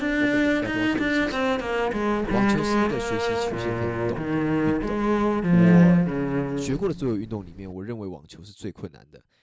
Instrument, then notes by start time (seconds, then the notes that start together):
cello
0.00 D4
0.65 D#4
0.98 D4
1.31 C4
1.60 A#3
1.92 G#3
2.30 G3
2.58 G#3
2.90 A#3
3.51 A#2
4.17 D#3
4.82 G#3
5.43 F3
6.06 C#3